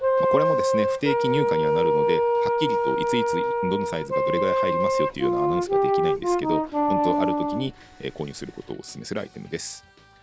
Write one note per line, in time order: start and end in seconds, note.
0.00 1.02 C5
1.02 4.09 A#4
4.09 5.11 C5
5.16 5.66 F4
5.66 6.17 G4
6.18 6.41 F4
6.41 6.66 D#4
6.69 7.72 D4